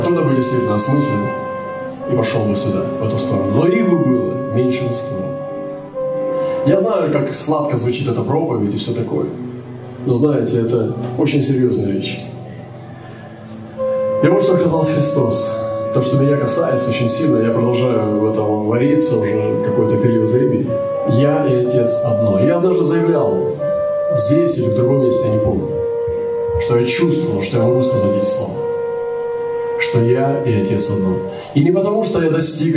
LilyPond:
\new Staff \with { instrumentName = "horn" } { \time 4/4 \tempo 4 = 61 c''2 cis''2~ | cis''2 c''4 gis'4~ | gis'1~ | gis'2 c''4 cis''4~ |
cis''2. b'4~ | b'4 cis''4 d''4 a'4 | d''4 c''4 ais'2 | c''4 ais'2. | }